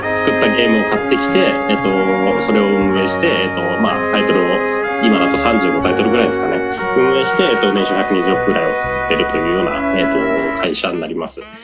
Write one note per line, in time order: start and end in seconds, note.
0.00 0.97 C4
0.00 0.98 D#4
0.00 1.97 G#4
0.00 0.95 D#5
0.95 3.89 C#4
0.95 1.96 C#4
0.95 2.89 F5
1.96 2.92 A#3
1.96 3.87 A#4
2.92 3.88 F#3
2.92 4.83 D#5
3.87 4.86 G#3
3.87 4.84 C4
3.87 5.80 G#4
4.83 6.77 C#4
4.83 5.83 C#4
4.83 5.80 F5
5.81 6.79 A#3
5.81 6.77 F#4
5.81 7.75 F#5
6.77 7.75 F#3
6.77 9.67 F#4
6.77 7.73 A#4
7.76 9.70 B3
7.76 10.20 B4
7.76 9.69 D#5
9.69 10.66 C#4
9.69 10.66 E4
9.69 10.66 E5
10.20 10.66 A#4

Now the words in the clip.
作ったゲームを買ってきて、えっと、それを運営して、えっとまあ、タイトルを 今だと35タイトルぐらいですかね運営して、えっと、年商120億ぐらいを作ってるというような、えっと、会社になります。